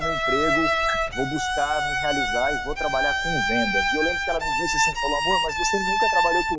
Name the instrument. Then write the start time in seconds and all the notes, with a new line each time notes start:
violin
0.00 E5
1.12 F#5
2.75 G5
4.40 A5
4.94 A#5
5.49 A5